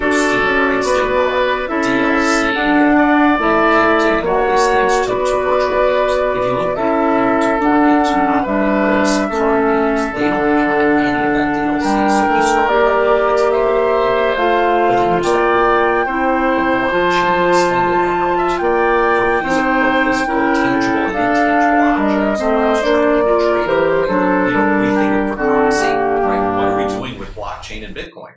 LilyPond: <<
  \new Staff \with { instrumentName = "flute" } { \time 4/4 \tempo 4 = 71 d''2 e''4 fis''4 | e''4 fis''4 d''2 | e''4 fis''4 e''2 | fis''2 g''4 d''4 |
e''4 f''4 g''2 | a''2 g''2~ | g''4 f''4 dis''4 d''4 | c''4 ais'4 a'8 g'4. | }
  \new Staff \with { instrumentName = "oboe" } { \time 4/4 a'4 b'4 a'4. d''8~ | d''4 cis''4 b'2 | a'2 b'4 a'4~ | a'2 ais'2 |
c''2 d''4 c''4~ | c''4.~ c''16 e''16 d''4 c''4 | ais'8 a'4. ais'8 c''4 ais'8~ | ais'8 a'4 g'8 fis'4 d'4 | }
  \new Staff \with { instrumentName = "clarinet" } { \time 4/4 fis'2 e'4 d'4 | e'4 fis'2. | e'4 d'8 cis'8 d'4 cis'4 | d'2. g'4~ |
g'4 f'2 e'4 | f'2. dis'4 | e'4 d'4. c'8 d'8 f'8 | g'8 d'4. c'8 ais4. | }
  \new Staff \with { instrumentName = "bassoon" } { \time 4/4 d'8 cis'8 b4 cis'4 d'4 | a4 ais4 b2 | cis'4 d'4 g4 a4 | d2 g8 a8 ais4~ |
ais4 a4 ais4 c'4 | f2 ais4 c'4 | cis'4 d'4 g8 a8 ais4 | e8 fis8 g4 d4 g,4 | }
>>